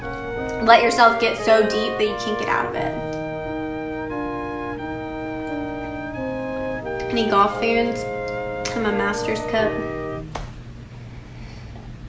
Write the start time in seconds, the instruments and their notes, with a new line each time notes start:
0.00 tuba A#3, trombone C#4, horn A#4, trumpet F#5
0.36 tuba C4, trombone D#4
0.67 tuba C#4, trombone F4, horn G#4, trumpet F5
1.04 trombone G4, horn A#4
1.37 tuba G#3, trombone G#4, horn C5, trumpet D#5
1.70 trombone F#4
2.02 tuba A#3, trombone F4, horn A#4, trumpet D5
2.73 tuba D#3, trombone D#4, trumpet G5
3.45 tuba D#4
4.09 tuba D4, trombone F4, trumpet G#5
4.77 trombone D#4, tuba D#4, trumpet G5
5.48 tuba D4
6.13 tuba C4, horn C5, trumpet G#5
6.81 tuba A#3, horn G4, trumpet G5
7.49 tuba G#3, horn C5, trumpet F5
8.86 tuba A#3, trombone D4, horn A#4
9.23 trumpet D#5
9.56 tuba D#3, trombone G4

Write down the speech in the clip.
let yourself get so deep that you can't get out of it. Any golf fans? I'm a Masters Cup.